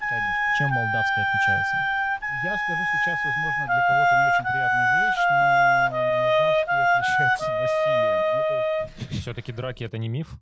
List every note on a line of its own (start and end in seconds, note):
0.00 0.70 G#5
0.70 2.18 G5
2.20 3.67 G#5
3.67 4.41 F5
4.43 5.15 F#5
5.15 5.90 F5
5.91 6.65 D#5
6.66 7.00 F5
7.00 7.37 F#5
7.38 8.87 D#5